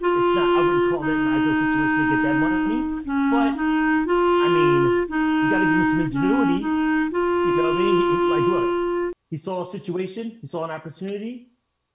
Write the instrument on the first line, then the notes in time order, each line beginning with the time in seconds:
clarinet
0.00 F4
0.98 D#4
3.04 C#4
3.55 D#4
4.05 F4
5.08 D#4
6.10 C#4
6.59 D#4
7.10 F4